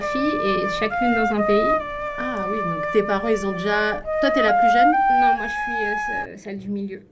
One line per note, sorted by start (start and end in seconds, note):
0.00 0.89 D5
0.89 1.34 F5
1.35 1.78 D#5
1.78 4.02 D5
4.04 4.47 D#5
4.47 4.92 F5
4.92 5.35 G5
5.35 6.25 G#5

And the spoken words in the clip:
filles et chacune dans un pays. Ah oui, donc tes parents, ils ont déjà... Toi, t'es la plus jeune? Non, moi je suis euh, ce- celle du milieu.